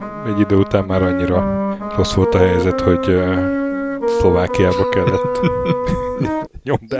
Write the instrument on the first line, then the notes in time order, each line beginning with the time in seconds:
bassoon
0.00 G#3
0.89 C#4
1.31 G3
1.79 G#3
2.20 A#3
2.69 C4
3.13 C#4
4.00 A#3
4.46 B3
6.23 D#4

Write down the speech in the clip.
egy idő után már annyira rossz volt a helyzet, hogy Szlovákiába kellett nyomdát.